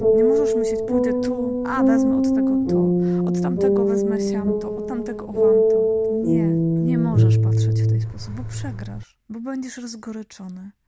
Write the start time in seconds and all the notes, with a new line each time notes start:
0.00 A3
0.88 B3
1.77 C4
2.67 F3
3.56 G3
4.45 G#3
5.34 A3
6.23 E3
7.14 A2